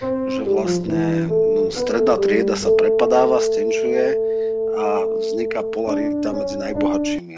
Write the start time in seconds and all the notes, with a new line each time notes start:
0.01 C4
0.44 G3
0.64 F3
0.87 E3
1.28 A3
1.75 B3
1.96 A3
2.16 G3
2.62 A3
5.87 D4
6.31 C#4
6.75 D4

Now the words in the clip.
že vlastne no, stredná trieda sa prepadáva, stenčuje a vzniká polarita medzi najbohatšími.